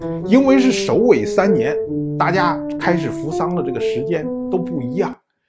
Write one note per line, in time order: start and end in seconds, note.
0.00 0.22 E3
0.22 0.45 F#3
0.46 0.93 G3
0.94 1.41 G#3
1.43 1.86 A3
1.86 2.33 D3
2.34 2.81 D4
2.83 3.30 E4
3.30 3.77 F4
3.77 4.21 A3
4.21 5.13 B3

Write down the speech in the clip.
因为是首尾三年，大家开始服丧的这个时间都不一样，